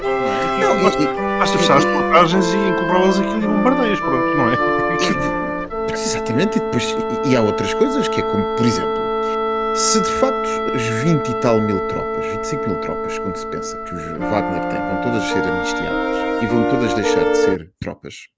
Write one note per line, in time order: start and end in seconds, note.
0.00 1.17 C3
0.00 1.70 G4
0.00 1.16 C5
0.00 1.14 E5
1.15 2.28 G3
1.15 2.26 B4
1.15 2.29 D5
1.74 2.28 F4
2.26 2.84 A3
2.26 3.42 E4
2.26 15.28 A4
2.26 3.41 C5
2.87 3.39 G3
3.39 3.95 F3
3.39 3.98 D4
3.39 5.67 D5
3.98 4.54 E3
3.98 4.55 E4
4.54 5.10 D3
4.54 5.12 F4
5.11 5.67 F3
5.11 5.67 D4
5.67 14.16 A3
5.67 14.15 C#4
5.67 14.18 E5
14.15 15.28 F3
14.15 15.85 D4
14.15 17.55 F5
15.28 15.85 A#3
15.28 16.99 A#4
15.86 16.43 C4
15.86 16.43 D#4
16.45 17.00 D4
16.45 17.00 F4
17.00 17.55 A#3
17.00 17.55 D4
17.00 17.55 A4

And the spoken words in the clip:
não é? Aqui Não, e- basta, e- basta fechar as portagens e encurralas aquilo e bombardeias, pronto, não é? e- exatamente, e depois e, e há outras coisas, que é como, por exemplo, se de facto as 20 e tal mil tropas, 25 mil tropas, quando se pensa que os Wagner têm, vão todas ser amnistiadas e vão todas deixar de ser tropas